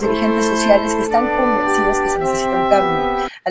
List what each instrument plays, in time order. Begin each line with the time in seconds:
0.00 double bass A3, saxophone E4, flute A4, oboe C5
1.07 double bass B3, saxophone D4, oboe D5
1.64 flute G4
2.18 saxophone C4, double bass C4, oboe E5
2.74 saxophone B3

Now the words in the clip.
dirigentes sociales que están convencidos que se necesita un cambio, a